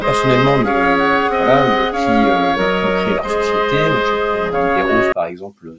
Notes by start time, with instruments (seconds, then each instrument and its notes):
0.00 bassoon G#3, clarinet G#4, oboe C5, flute D#5
0.63 bassoon C#4, oboe C#5, flute F5
0.97 flute F#5
1.29 bassoon C4, oboe D#5
1.92 bassoon C#4, oboe C#5, flute F5
2.56 bassoon F#3, clarinet A#4, flute D#5
3.23 bassoon G#3, clarinet G#4, oboe C5
4.51 bassoon C#3, oboe C#5, flute F5
4.83 clarinet F#4, flute D#5